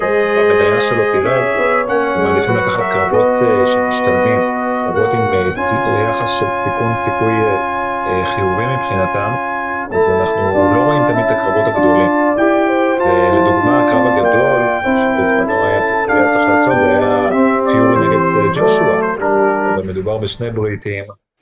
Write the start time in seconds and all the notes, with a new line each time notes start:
0.00 G#3 G#4 C5 D#5
1.23 C#4 C#5 E5
1.57 B3
1.87 A#3 C#4 F#5
2.15 G#3
2.46 F#3 F#4 B4
2.77 A#4 E5
3.10 B3 B4 D#5
4.93 A#3 C#5 F#5
5.56 C#4 F4 G#5
9.90 A3 E4 A5
10.53 D4 F4 D5
11.12 C#4 E4 E5
11.73 D4 F4 D5
12.36 E4 G4 G5
12.67 C5
12.97 F4 A5
13.29 E4
13.60 D4 D5
13.91 C4
14.19 A#3 G5
14.83 C4 E4 C5
15.14 A#4
15.45 C#4 A4 A5
16.06 D4 F5
16.69 B3 G4 G5
17.01 D5
17.30 C4 E5
17.65 D5
17.95 E3 C5
18.54 F#3 A3 A4 D5
19.01 C5
19.16 G3 D4 G4 A#4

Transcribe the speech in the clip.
המניה שלו תרד, זה מעדיפים לקחת קרבות אה, שמשתלמים, קרבות עם אה, יחס של סיכון סיכוי חיובי מבחינתם, אז אנחנו לא רואים תמיד את הקרבות הגדולים. ולדוגמה, הקרב הגדול שבזמנו היה, היה צריך לעשות, זה היה פיורי נגד ג'ושוע, אבל מדובר בשני בריטים